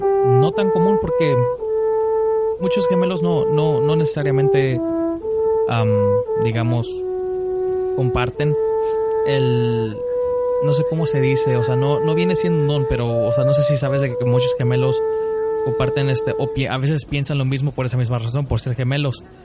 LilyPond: \new Staff \with { instrumentName = "horn" } { \time 4/4 \tempo 4 = 115 g'4 a'4 b'4 a'4~ | a'4 b'4 a'2 | g'4 e'4 a'4 b'4 | a'8 e'8 fis'2. |
a'2. b'4~ | b'4 a'2.~ | a'4 d''4. cis''8 b'4 | a'1 | }